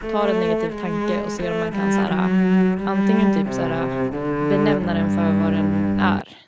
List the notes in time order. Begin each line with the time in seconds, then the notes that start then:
0.02 A3
0.70 G#3
1.40 A3
1.72 G3
2.08 F#3
2.77 G3
3.45 C3
4.12 D3
4.81 G2